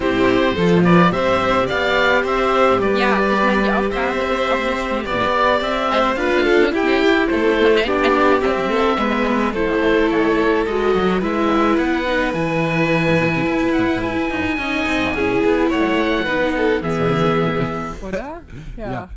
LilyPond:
<<
  \new Staff \with { instrumentName = "oboe" } { \time 4/4 \tempo 4 = 107 c''4. d''8 e''4 f''4 | e''4 d''2 e''4~ | e''4 d''4 e''4 f''4 | g''4 c''4 d''4 e''4~ |
e''4 c''4 cis''4 dis''4 | e''4 fis''4 gis''2~ | gis''8 fis''8 gis''2. | fis''2 e''2 | }
  \new Staff \with { instrumentName = "violin" } { \time 4/4 g'4 a'8 b'8 c''4 d''4 | c''4 b'2 c''4~ | c''4 d''4. c''8 b'8 a'8 | g'4 a'4 g'4. a'8 |
b'4 a'2. | b'1~ | b'2 dis''4 gis'4 | cis''4 b'8 a'8 gis'2 | }
  \new Staff \with { instrumentName = "viola" } { \time 4/4 e'4 f'4 g'2~ | g'1~ | g'2. f'4 | e'2 d'4 c'4 |
b4 e'2 fis'4 | e'4. dis'8 e'2~ | e'2 dis'4 e'4~ | e'4 dis'4 b2 | }
  \new Staff \with { instrumentName = "cello" } { \time 4/4 c'4 f4 c'4 b4 | c'4 g2 c'4~ | c'4 b4 c'4 d'4 | e'4 a4 b4 c'4 |
gis4 a2 gis8 fis8 | gis4 b4 e2 | e'4. dis'8 cis'8 c'8 cis'8 b8 | a4 b4 e2 | }
>>